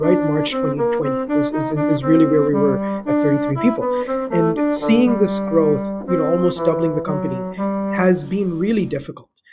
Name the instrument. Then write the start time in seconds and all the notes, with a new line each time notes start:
bassoon
0.00 D4
0.50 C4
0.77 A#3
1.02 C4
1.27 D4
1.52 D#4
1.75 D4
2.01 C4
2.51 G3
3.05 D4
3.55 E4
3.79 B3
4.07 C4
4.29 A3
4.54 D4
4.80 D3
5.04 G3
6.06 C4
6.55 E3
7.05 F#3
7.56 G3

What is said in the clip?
right, March 2020 is, is, is really where we were at 33 people. And seeing this growth, you know, almost doubling the company has been really difficult.